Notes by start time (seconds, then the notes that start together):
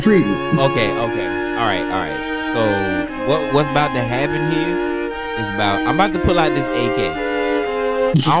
0.00 C#3 F4 C#5 G#5
1.04 D4 A#4
2.04 D#4 G5
2.56 D4
3.07 C4 C5 G#5
4.08 D4 F4 A#4
5.09 D#4 G5
6.12 F4 C5 F5
6.66 G4
7.13 D4 G#4 B4
7.65 C4 C5